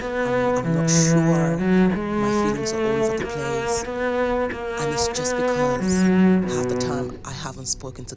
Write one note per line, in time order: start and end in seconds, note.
0.00 0.63 B3
0.63 1.58 E3
1.58 1.90 F#3
1.94 2.55 G#3
2.55 3.20 A3
3.23 3.85 A#3
3.85 4.50 B3
4.51 5.15 A#3
5.15 5.79 B3
5.79 6.44 F#3
6.45 7.09 B2